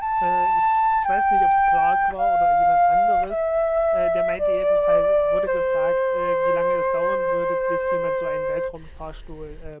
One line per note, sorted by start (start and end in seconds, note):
0.00 1.04 A5
1.04 2.13 G5
2.17 3.26 F5
3.28 4.37 E5
4.38 5.46 D5
5.46 8.74 C5